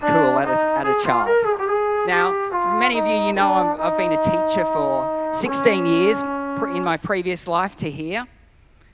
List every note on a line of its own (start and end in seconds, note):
0.01 0.43 D4
0.43 0.83 D#4
0.83 1.04 G#4
1.05 1.25 F4
1.25 1.44 A#4
1.44 1.55 G#4
1.58 1.68 G4
1.68 2.10 G#4
2.11 2.51 G4
2.51 2.93 F4
2.93 3.35 D#4
3.38 3.77 D4
3.77 5.45 D#4
5.47 6.91 C#4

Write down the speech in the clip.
cool at a, at a child? Now, for many of you, you know i have been a teacher for 16 years in my previous life to here.